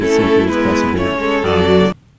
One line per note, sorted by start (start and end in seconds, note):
0.00 0.47 A3
0.00 0.47 C#4
0.00 1.18 E4
0.00 0.47 A4
0.47 0.95 G#3
0.47 0.95 B3
0.47 0.95 B4
0.95 1.18 A3
0.95 1.43 C#4
0.95 1.44 C#5
1.18 1.42 G#3
1.18 1.91 A4
1.43 1.92 F#3
1.43 1.91 F#4
1.43 1.92 D5